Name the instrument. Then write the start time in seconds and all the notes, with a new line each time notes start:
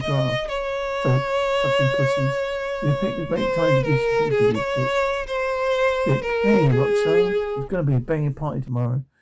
violin
0.00 D#5
0.48 C#5
3.36 C5
3.83 A#4
4.30 G#4
4.54 C#5
5.26 C5
6.21 A#4
6.71 G#4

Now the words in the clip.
draft. Folk, fucking pussies. You picked a great time to be supportive, you dick. Vic, hey, Roxar, It's gonna be a banging party tomorrow.